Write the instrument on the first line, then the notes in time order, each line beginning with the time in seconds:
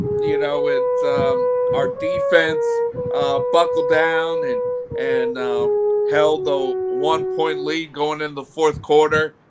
horn
0.00 G#4
0.49 B4
1.95 C#5
2.43 A#4
2.94 B4
4.90 A#4
5.35 G#4
6.33 F#4